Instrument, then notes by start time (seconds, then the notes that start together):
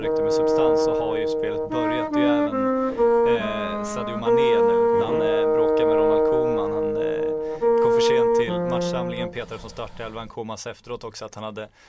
bassoon
0.00 D#3
1.69 D#4
2.10 D4
2.50 C4
2.96 A#3
3.38 G#3
4.23 A#3
5.06 D#3
7.59 A#3
8.45 F3